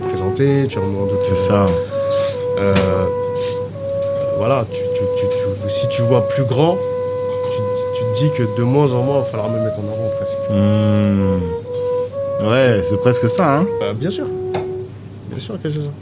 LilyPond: \new Staff \with { instrumentName = "horn" } { \time 4/4 \tempo 4 = 129 fis'4 gis'8 ais'8 b'2 | cis''4 b'2. | cis''2 b'2 | cis''2 b'2~ |
b'2. cis''4 | dis''4 cis''2. | b'8 ais'8 b'4 cis''4 b'4~ | b'4 ais'4 fis'2 | }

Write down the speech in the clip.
présenter, tu remets en doute... C'est euh, ça. euh, voilà, tu, tu- si tu vois plus grand, tu, te dis que de moins en moins, il va falloir me mettre en avant presque. Hmm. Ouais, c'est presque ça, hein. Bah, bien sûr. Bien sûr que c'est ça.